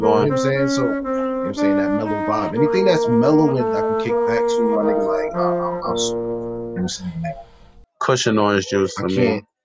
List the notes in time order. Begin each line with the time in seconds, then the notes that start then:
0.00 A#3
0.29 C4
0.53 C#4
1.03 C4
1.56 D4
2.03 D#4
2.55 A#3
3.57 A3
4.06 A#3
4.79 D#3
5.33 F3
5.83 A#2